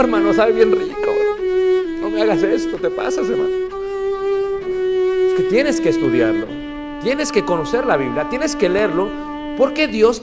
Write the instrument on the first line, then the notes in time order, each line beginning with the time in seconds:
viola
0.00 E4
0.42 F#4
0.91 G#4
1.38 F#4
1.84 E4
2.77 F#4
3.70 G4
4.61 F#4
5.52 E4
6.47 D4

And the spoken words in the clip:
hermano, sabe bien rico. Bro. No me hagas esto, te pasas, hermano. Es que tienes que estudiarlo, tienes que conocer la Biblia, tienes que leerlo, porque Dios